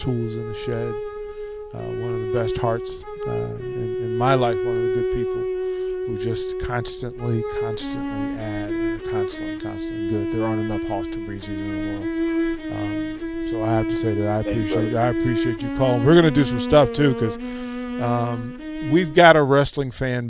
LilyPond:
\new Staff \with { instrumentName = "viola" } { \time 4/4 \tempo 4 = 100 gis'2. fis'4~ | fis'4 gis'4 fis'2~ | fis'1 | gis'4 cis'4 dis'8 e'8 fis'8 dis'8 |
e'2. dis'4 | e'4 dis'4 e'2 | dis'4 e'4 cis'4 b4 | ais4 b2 dis'4 | }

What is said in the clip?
tools in the shed, uh, one of the best hearts uh, in in my life, one of the good people who just constantly, constantly add and are constantly, constantly good. There aren't enough Hoss Tabrizi's in the world. Um, so I have to say that I you, appreciate brother. I appreciate you calling. We're going to do some stuff too because um, we've got a wrestling fan